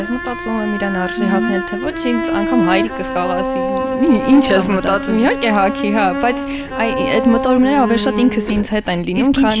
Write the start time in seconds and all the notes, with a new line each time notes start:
0.00 F4
1.91 E4
2.88 C4
4.77 C#4
6.70 C4
7.61 G#3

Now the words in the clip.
ես մտածում եմ իրան արժի հակնել թե ոչ ինձ անգամ հայրիկս կարող ասի ինչ ես մտածում իհարկե հակի հա բայց այդ մտորումները ավելի շատ ինքս ինձ հետ են լինում քան Իսկ